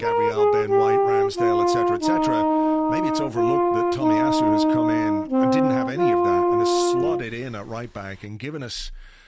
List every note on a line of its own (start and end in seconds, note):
0.00 0.33 A#4
0.33 0.64 G#4
0.64 1.30 G4
1.32 1.98 F4
1.98 3.29 D#4
3.31 3.96 F4
3.96 5.26 D#4
5.26 5.92 C4
5.92 7.24 F4